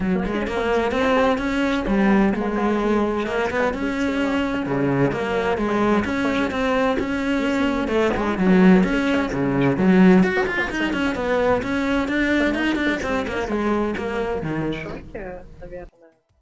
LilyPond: \new Staff \with { instrumentName = "cello" } { \time 4/4 \tempo 4 = 129 fis8 gis8 ais4 c'4 cis'4 | g4 gis2 ais8 b8 | cis'2 cis4 ais4 | gis4 cis'4 c'4 cis'4~ |
cis'4 a8 gis8 fis4 cis'4 | cis4 fis4 fis'8 f'8 dis'8 cis'8 | b4 cis'4 d'4 dis'8 d'8 | c'8 ais8 gis4 ais4 dis4 | }